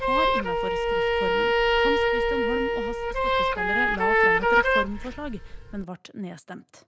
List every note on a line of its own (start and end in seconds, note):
0.00 0.42 C5
0.44 3.14 A#4
3.14 3.56 C5
3.56 3.98 G#4
3.98 4.40 A4
4.42 4.63 A#4
4.63 4.84 C5